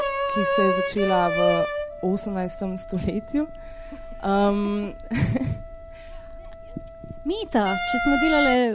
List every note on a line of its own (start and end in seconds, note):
0.00 0.92 C#5
0.97 1.88 D5
1.88 7.65 E5
7.65 8.55 F5